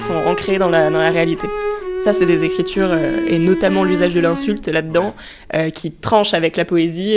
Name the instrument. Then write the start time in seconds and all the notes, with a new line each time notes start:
viola
0.00 G#4
0.44 F#4
1.38 G#4
1.80 F#4
2.75 E4
3.64 D4
4.14 C#4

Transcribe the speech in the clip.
sont ancrées dans la dans la réalité. Ça, c'est des écritures, euh, et notamment l'usage de l'insulte là-dedans, euh, qui tranche avec la poésie.